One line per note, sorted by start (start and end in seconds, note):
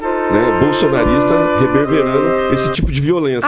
0.00 0.92 D#4
0.00 1.85 F4
0.00 0.92 A4
0.00 0.94 C5
0.92 1.84 D4
0.92 1.86 B4
0.92 1.83 D5
1.83 2.75 C4
1.83 2.75 G4
1.83 2.75 C5
1.83 2.75 D#5